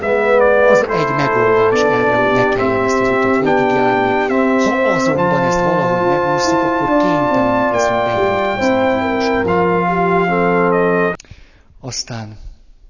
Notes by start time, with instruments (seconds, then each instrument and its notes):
0.00 tuba G#3, trombone B3, horn B4, trumpet E5
0.40 trumpet D5
0.87 tuba A3, trombone E4, horn A4, trumpet C5
1.71 tuba B3, trombone D4, trumpet D5
2.14 horn G4
2.56 trombone C4, tuba C4, trumpet E5
3.43 tuba B3, trombone D4, trumpet G5
4.29 tuba C4, trombone C4, trumpet E5
4.74 horn C5
5.15 tuba F3, trombone F4, trumpet A5
6.00 tuba F4
6.44 tuba E4
6.86 tuba D4, horn D5
7.29 tuba C4
7.72 tuba A#3, trumpet G5
8.16 tuba G3
8.57 tuba C4, trombone E4, horn C5
9.01 horn A#4
9.44 tuba F3, trombone F4, trumpet F5
9.87 horn G4
10.27 trombone C4, horn A4
10.71 trumpet D#5